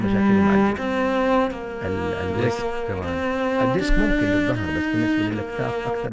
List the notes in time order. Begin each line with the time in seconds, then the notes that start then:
0.00 G3
0.78 C4
1.51 A#3
3.03 C4
3.79 D4
4.55 D#4
5.33 A#3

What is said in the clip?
مشاكلهم مع الجيم. ال disc كمان. ال disc ممكن للظهر بس بالنسبة للأكتاف أكثر